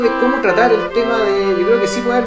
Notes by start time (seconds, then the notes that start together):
0.00 C4 E4 G4 C5
0.45 F3 F4 A4
0.68 B4 D5
0.89 C3 G4 C5 E5
1.36 G3 B4 D5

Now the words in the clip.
de cómo tratar el tema de, yo creo que sí puede haber